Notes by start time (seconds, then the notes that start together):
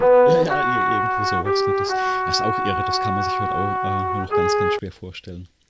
0.00 B3
0.49 F#4
1.45 G4
1.89 F#4
4.31 G#4